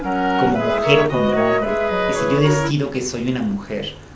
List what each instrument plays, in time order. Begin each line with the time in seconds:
0.00 bassoon F#3, clarinet C#4, oboe A#4, flute F#5
0.53 bassoon G#3, clarinet G#4, oboe B4, flute E5
0.82 bassoon A#3, oboe C#5
1.08 bassoon B3, clarinet F#4, oboe D#5, flute D#5
1.35 bassoon A#3, oboe C#5
1.60 bassoon G#3, clarinet G#4, oboe B4, flute E5
1.90 bassoon F#3, flute D#5
2.14 bassoon E3, flute C#5
2.43 bassoon C#3, clarinet F#4, oboe A#4
2.59 clarinet E4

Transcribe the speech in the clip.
como mujer o como hombre. Y si yo decido que soy una mujer,